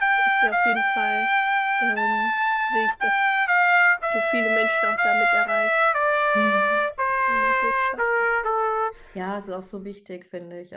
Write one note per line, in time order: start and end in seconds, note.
0.00 0.50 G5
0.51 0.75 F5
0.75 1.96 G5
1.96 2.95 A5
2.99 3.47 G5
3.47 3.97 F5
4.02 4.97 E5
4.97 5.47 F5
5.47 5.94 E5
5.94 6.93 D5
6.97 7.97 C5
7.97 8.44 A#4
8.44 8.94 A4